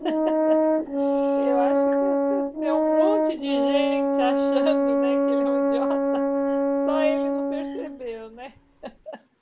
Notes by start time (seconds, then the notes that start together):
0.00 D#4
0.85 C#4
2.54 D#4
3.36 C#4